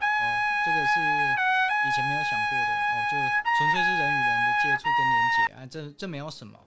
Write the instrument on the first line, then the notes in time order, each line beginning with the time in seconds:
trumpet
0.00 G#5
1.37 F#5
1.69 G#5
3.44 A#5
3.75 G#5
4.84 A#5